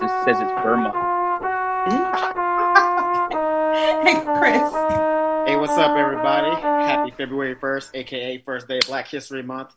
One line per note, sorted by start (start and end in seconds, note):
0.00 0.93 F#4
0.93 1.40 F4
1.42 2.35 F#4
2.35 3.30 F4
3.33 4.24 D#4
4.24 4.72 D4
4.73 5.66 D#4
5.66 6.13 D4
6.14 6.61 D#4
6.62 7.09 D4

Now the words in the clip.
and says it's Burma. okay. Hey, Chris. Hey, what's up, everybody? Happy February 1st, aka first day of Black History Month.